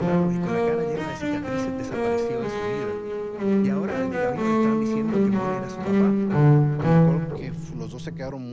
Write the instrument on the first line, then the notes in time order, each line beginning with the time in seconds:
double bass
0.00 F3
0.47 A#3
0.97 D#4
1.20 D4
1.43 C4
1.93 A#3
2.42 G#3
3.39 G3
3.90 C4
4.12 B3
4.37 A3
5.11 G3
5.33 F#3
5.83 G3
6.32 D3
6.82 E3